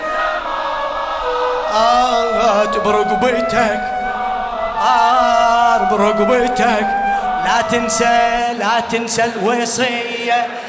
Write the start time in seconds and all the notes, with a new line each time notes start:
0.00 D#5
0.42 C#5
1.22 B4
1.62 D#5
2.05 E5
2.47 C#5
2.87 F#5
3.29 E5
3.68 F#5
4.52 E5
4.74 A5
5.14 E5
5.55 F#5
5.96 E5
6.36 F#5
6.80 G5
7.20 F#5
7.57 E5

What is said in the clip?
آه برقبتك آه برقبتك لا تنسى لا تنسى الوصية.